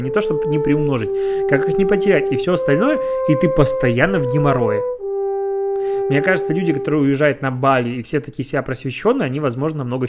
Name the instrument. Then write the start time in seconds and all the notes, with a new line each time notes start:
horn
0.00 A4
0.98 G4
2.48 C5
3.99 B4
4.99 G4